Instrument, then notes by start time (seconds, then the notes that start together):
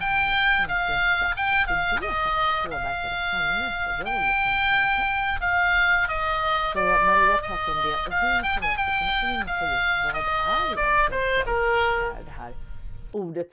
oboe
0.00 G5
0.68 F5
1.36 G5
1.67 F5
2.01 D#5
2.70 F5
4.05 G5
5.40 F5
6.08 D#5
6.75 D5
7.42 D#5
8.10 F5
8.42 G5
8.61 G#5
8.76 G5
9.47 F5
10.13 D#5
10.76 D5
11.11 C5
11.46 A#4